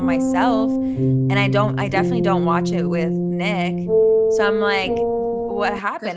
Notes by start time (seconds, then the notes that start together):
0.00 C4
0.95 C3
1.94 F3
3.86 A3
4.86 A#3